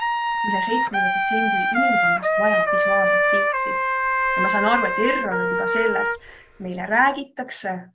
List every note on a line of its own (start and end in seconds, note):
0.00 0.88 A#5
0.93 1.74 G5
1.74 2.18 F5
2.22 2.66 D#5
2.66 3.53 D5
3.53 5.29 C5
5.31 6.19 A#4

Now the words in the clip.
üle seitsmekümne protsendi inimkonnast vajab visuaalset pilti ja ma saan aru, et error on juba selles, meile räägitakse